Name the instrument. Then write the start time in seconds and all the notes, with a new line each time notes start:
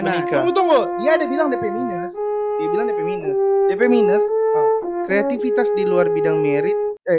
horn
0.00 F4
2.13 G#4
3.23 G4
3.76 G#4
4.27 A4
4.83 F4
5.08 C#4
5.34 G#4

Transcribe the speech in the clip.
nah, menikah. tunggu tunggu. Dia ada bilang DP minus. Dia bilang DP minus. DP minus eh, kreativitas di luar bidang merit eh